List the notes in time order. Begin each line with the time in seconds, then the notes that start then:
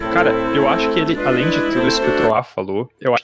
0.00 A2 C4 E4 A4
0.56 A3
1.13 G#3 D4 F4 B4
1.41 E4
1.73 A3 C4 C5
2.01 D4 F#4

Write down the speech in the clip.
Cara, eu acho que ele, além de tudo isso que o Troá falou, eu acho